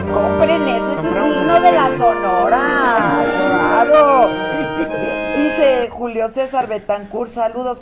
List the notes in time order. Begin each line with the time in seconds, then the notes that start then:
0.00 G3 D4 G4 A#4
0.52 D#4
1.00 A3 D4 F4 C5
1.50 C4
1.97 A#3 D5
2.45 C4 D#5
2.95 D4 A#4 F5
3.41 F4
3.91 D#4 G5
4.87 G#3 C5 G#5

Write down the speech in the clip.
no. Compren ese, ese es digno de de la. Sonora. Claro. Dice Julio César Betancourt, saludos.